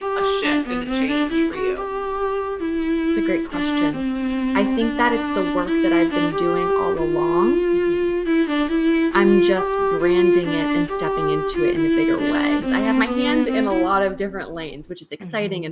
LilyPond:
\new Staff \with { instrumentName = "viola" } { \time 4/4 \tempo 4 = 138 g'4 d'8 b8 c'8 d'8 e'8 fis'8 | g'2 e'2 | d'4 c'2 d'4~ | d'4 e'4 d'8 g'4. |
f'2. e'8 d'8 | e'4 f'4 g'4 f'4 | d'4 g'4. f'8 e'4 | d'4 c'4 b4 c'8 e'8 | }